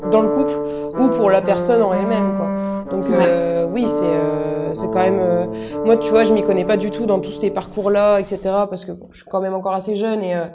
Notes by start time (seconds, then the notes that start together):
0.00 D3
0.92 E3
1.41 F3
1.91 G3
2.84 C#3
3.79 D3
4.74 A2
5.69 D3